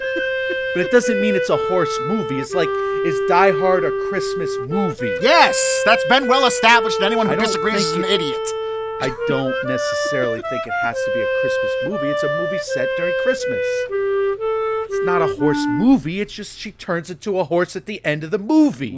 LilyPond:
\new Staff \with { instrumentName = "clarinet" } { \time 4/4 \tempo 4 = 121 c''2 b'4 a'4~ | a'4 g'2.~ | g'4. a'8 b'8 c''4.~ | c''8 b'4 a'2~ a'8~ |
a'2~ a'8 ais'8 c''8 d''8~ | d''4 e''8 f''8 c''2 | d''4. c''4. b'4 | g'4 a'4 g'4 d'4 | }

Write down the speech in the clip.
But it doesn't mean it's a horse movie. It's like is Die Hard a Christmas movie? Yes, that's been well established. Anyone who disagrees is an it- idiot. I don't necessarily think it has to be a Christmas movie. It's a movie set during Christmas. It's not a horse movie. It's just she turns into a horse at the end of the movie.